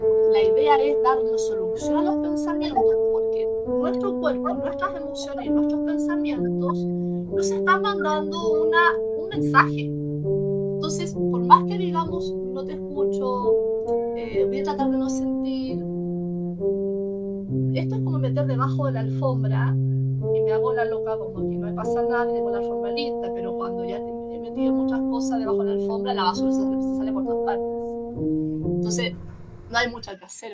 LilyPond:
\new Staff \with { instrumentName = "tuba" } { \time 4/4 \tempo 4 = 66 a2 d'4 a4 | b4 cis'4 d'4 f4 | g4~ g16 a4 d4 g8.~ | g16 f4 fis4 g8 a8 ais8 g16~ |
g16 c'4 f4 g4 c8.~ | c2~ c16 a4~ a16 f8 | ais2. c'4 | g4 c'4 ais4 dis8 f8 | }